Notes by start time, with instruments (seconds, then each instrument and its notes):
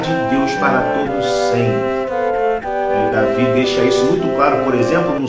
0.00 cello C4, horn E4 C5, flute G5
0.54 cello G3, horn D4 B4
0.79 cello A3, horn C5
1.05 cello B3, horn G4 D5, flute F5
1.56 cello C4, horn C5, flute E5
2.07 cello B3, horn A4, flute F5
2.36 cello A3
2.61 cello B3, horn G4 D5, flute G5
3.13 cello C4, horn C5, flute E5
3.62 cello B3, horn G4, flute D5
4.17 horn C4, cello C4, flute E5
4.66 horn F4, flute D5